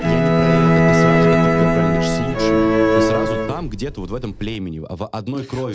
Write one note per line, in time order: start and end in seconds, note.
0.00 2.34 E3
0.00 2.37 B3
0.00 2.37 G#4
0.00 2.34 E5
2.34 3.51 A2
2.34 3.55 A3
2.34 3.55 E4
2.34 3.52 C#5